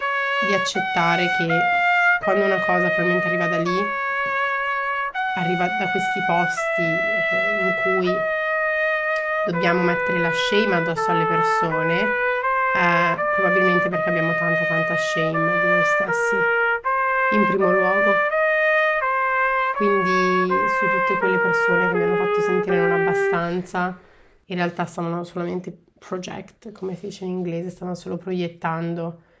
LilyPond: \new Staff \with { instrumentName = "trumpet" } { \time 4/4 \tempo 4 = 82 cis''4 fis''4 f''4 dis''4~ | dis''4 cis''2 fis''4~ | fis''4 e''2 dis''4~ | dis''4 b'2 a'4 |
b'4 c''4 d''4 dis''4~ | dis''4 d''4 ais'4 c''4 | d''4 dis''4 c''4 cis''4 | c''4 ais'4 gis'4 g'4 | }